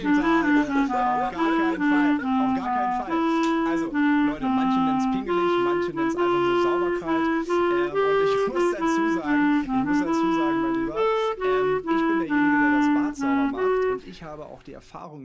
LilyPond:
\new Staff \with { instrumentName = "clarinet" } { \time 4/4 \tempo 4 = 137 d'8 e'8 d'8 cis'8 b4 e'4 | d'4 c'4 b4 e'4~ | e'4 d'4 c'2 | f'4. e'8 f'2 |
e'4 f'4 g'4. f'8 | e'4 d'4 c'8 d'8 e'4~ | e'4 a'4 fis'4 e'4 | d'2 cis'4 fis'4 | }